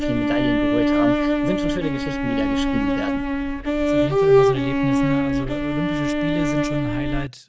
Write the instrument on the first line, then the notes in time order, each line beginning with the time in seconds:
viola
0.00 D4
1.80 C#4
3.65 D4
4.10 G4
4.55 C#4
5.48 D4